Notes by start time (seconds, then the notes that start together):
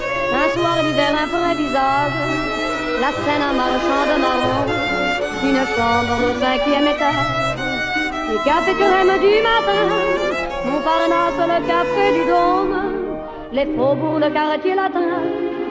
0.00 C#5
0.56 D#5
1.15 E5
3.48 D#5
4.67 F5
5.21 F#5
6.40 D5
6.97 E5
7.56 F#5
8.12 E5
9.31 D5
9.88 C#5
10.18 D5
10.31 E5
10.49 C#5
11.62 B4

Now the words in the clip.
un soir d'hiver un vrai visage, la scène un marchand de marron, une chambre au cinquième étage, les cafés crème du matin, Montparnasse le café du Dôme, les faubourgs, le quartier latin,